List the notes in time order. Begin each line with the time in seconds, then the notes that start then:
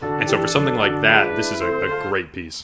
0.01 D3 D4 F#4 A4
0.24 E3 G4
0.55 F#3 A4
0.80 D3 F#4
1.05 G#3 F4 B4
1.30 E4
1.59 A3 C4 C5
1.89 F4 A4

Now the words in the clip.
And so for something like that, this is a, a great piece.